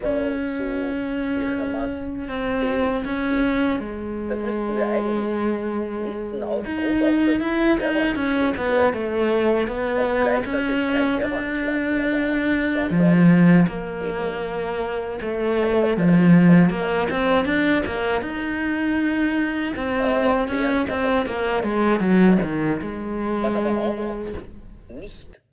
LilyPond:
\new Staff \with { instrumentName = "cello" } { \time 4/4 \tempo 4 = 79 cis'2. c'4 | cis'4 gis2.~ | gis8. dis'4 e'8 dis'8 cis'8 b8 a16~ | a8. b4 cis'4 d'4~ d'16~ |
d'4 f4 ais2 | a4 f4 ais8 c'8 d'8 ais8 | dis'2 c'4 cis'8 c'8 | ais8 gis8 fis8 dis8 gis2 | }